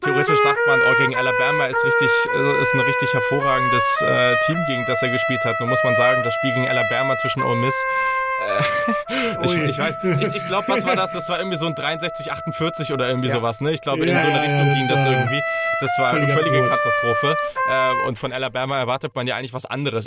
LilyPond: \new Staff \with { instrumentName = "trumpet" } { \time 4/4 \tempo 4 = 106 fis'8 gis'8 ais'4 b'4 ais'4 | b'2 cis''4 dis''4 | e''2 dis''4 e''4~ | e''4 c''2 d''4 |
e''1~ | e''1~ | e''4 g''2 e''4 | f''8 e''8 d''2 c''4 | }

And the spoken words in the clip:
Theoretisch sagt man, oh, gegen Alabama ist richtig, äh, ist ein richtig hervorragendes äh, Team, gegen das er gespielt hat. Nun muss man sagen, das Spiel gegen Alabama zwischen Ole Miss äh, ich, ich, weiß, ich, ich glaube, was war das? Das war irgendwie so ein 63, 48 oder irgendwie ja. sowas, ne? Ich glaube, ja, in so eine ja, Richtung ging das irgendwie. Das war eine völlige absurd. Katastrophe. Äh, und von Alabama erwartet man ja eigentlich was anderes.